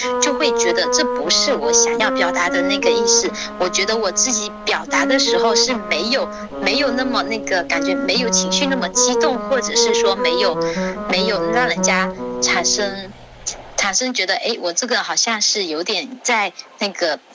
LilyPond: \new Staff \with { instrumentName = "bassoon" } { \time 4/4 \tempo 4 = 148 b4 ais4 b4 gis4 | ais4 c'4 cis'4 ais4 | gis1 | cis'4 ais4 gis2 |
cis2. cis'4 | fis2 b8 ais8 gis4 | ais4 b4 e8 fis8 gis8 fis8 | e4 fis4 b,2 | }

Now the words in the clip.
就会觉得这不是我想要表达的那个意思。我觉得我自己表达的时候是没有没有那么那个感觉，没有情绪那么激动，或者是说没有没有让人家产生产生觉得，哎，我这个好像是有点在那个。